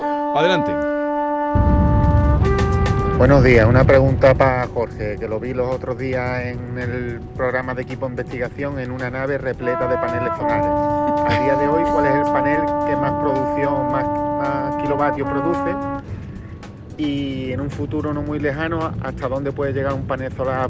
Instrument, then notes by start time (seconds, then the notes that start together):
trombone
0.00 D4
2.42 G4
3.22 F#4
9.60 E4
10.39 D4
15.23 C#4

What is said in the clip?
Adelante. Buenos días, una pregunta para Jorge, que lo vi los otros días en el programa de equipo de investigación en una nave repleta de paneles solares. A día de hoy, ¿cuál es el panel que más producción, más, más kilovatios produce? Y en un futuro no muy lejano hasta dónde puede llegar un panel solar a